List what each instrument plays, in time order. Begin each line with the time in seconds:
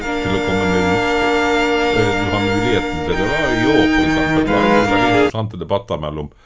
0.00 cello A#3, viola D4, violin A#4 F5
3.11 cello D#4, viola D#4, violin G5
4.03 cello D#3
4.46 cello G#3, violin B4 F5
4.85 cello A#3, viola D4, violin A#4
5.12 violin G#4